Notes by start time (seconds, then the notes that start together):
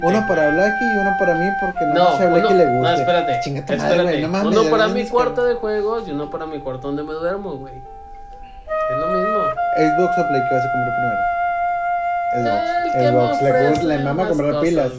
0.00 G5
1.74 F5
3.47 G5
8.67 D#5
9.55 F5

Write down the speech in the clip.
Uno para güey. Blacky y uno para mí porque no, No, sé si a Blacky uno- le gusta. no, espérate. Chinga tu madre, espérate. güey, no mames, uno para mi cuarto de juegos y uno para mi cuarto donde me duermo, güey. Es lo mismo. Xbox o Play, ¿qué vas a comprar primero? Xbox. El que me Xbox. La, la mama comprar cosas, pilas.